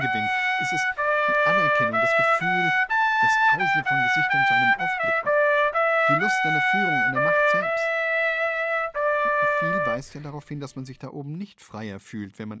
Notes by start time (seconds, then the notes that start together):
0.00 F#5
0.97 D5
1.92 E5
2.40 F#5
2.89 A5
3.58 G5
3.85 F#5
4.29 G5
4.79 F#5
4.99 E5
5.25 D5
5.73 E5
6.19 F#5
7.14 D5
7.61 E5
8.94 D5